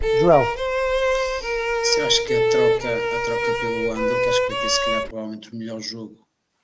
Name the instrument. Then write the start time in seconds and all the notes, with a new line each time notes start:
violin
0.02 A4
0.30 A#4
0.56 C5
1.41 A#4
2.27 A4
2.80 A#4
3.95 B4
4.49 C#5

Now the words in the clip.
Joel. Sim, eu acho que a troca, a troca pelo Andel, que acho que vai ter se calhar provavelmente o melhor jogo